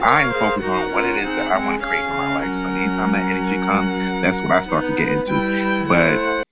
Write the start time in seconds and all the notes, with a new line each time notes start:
0.00 A#3 A#4 C#5 F5
0.30 G#4 C5
0.58 D#4 F#4 A#4 F#5
0.89 C#4 F4
1.20 C4 D#4 G#4
1.51 G#3 C4
1.78 C#4 F5
2.09 C#3
2.40 F#3 A#4 F#5
4.65 B3 D#4 B4
5.25 G3 E4 G5
5.85 A3 C5 F#5